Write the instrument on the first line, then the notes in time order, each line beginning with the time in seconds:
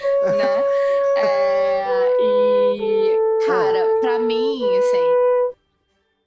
horn
0.00 C#5
1.85 B4
2.78 A4
4.59 B4